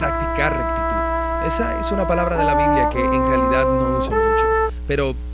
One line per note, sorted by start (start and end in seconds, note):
0.00 2.34 E4
2.36 2.93 D4
2.93 4.10 C4
4.10 4.69 A4